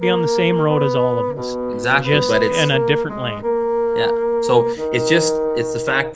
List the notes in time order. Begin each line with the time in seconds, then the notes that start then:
0.00 A#3
0.67 B3
1.34 B2
2.03 B3
2.71 A#3
3.08 G#3
3.42 A#3
4.75 D#3